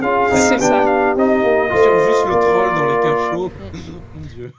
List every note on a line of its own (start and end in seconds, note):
0.00 0.30 C#4
0.00 0.30 F4
0.00 0.57 G#4
0.00 0.58 F5
0.30 0.59 C4
0.30 0.58 D#4
0.59 1.15 B3
0.59 1.17 D4
0.59 1.71 G4
0.59 0.86 G5
0.86 1.14 F5
1.15 1.43 C4
1.15 1.69 D#4
1.15 2.28 D#5
1.43 1.71 A#3
1.69 2.29 A3
1.69 3.39 F4
1.69 2.27 C5
2.27 3.44 A#3
2.27 3.40 A#4
2.27 3.41 D5